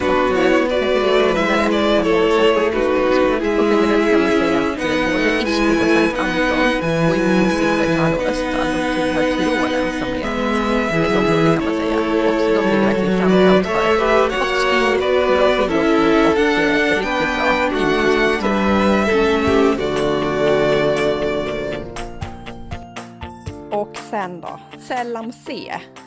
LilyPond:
<<
  \new Staff \with { instrumentName = "violin" } { \time 4/4 \tempo 4 = 88 b'8 cis''8 d''4 e''8 d''8 cis''4 | b'4 e''2 fis''4 | gis''4 fis''4 gis''2 | fis''2. e''4~ |
e''4 cis''2~ cis''8 d''8 | e''4 fis''4 d''4 e''4 | fis''4 g''4 fis''4 e''4~ | e''4 d''2. | }
  \new Staff \with { instrumentName = "violin" } { \time 4/4 fis'4 b'2 a'8. gis'16 | fis'4 gis'2 b'4~ | b'1~ | b'1 |
gis'4 a'2~ a'8 b'8 | cis''8 b'8 cis''4 b'4 a'4~ | a'4 b'4 fis'4 b'4 | a'8 g'8 fis'2. | }
  \new Staff \with { instrumentName = "viola" } { \time 4/4 d'8 e'8 fis'4 e'2 | dis'4 e'2 dis'4 | e'4 dis'4 e'2 | dis'2. b4 |
e'2. fis'4 | a'8 g'8 fis'2 e'4 | d'1 | cis'4 a2. | }
  \new Staff \with { instrumentName = "cello" } { \time 4/4 b4. a8 gis4 a4~ | a8 b16 a16 gis4 cis'4 b8 a8 | gis8 a8 b4 e8 fis8 gis8 e8 | b2. gis4 |
e16 fis16 e8 a4. g8 fis4 | a4 ais4 b4 cis'4 | d'4 b4 a4 g4 | a4 d2. | }
>>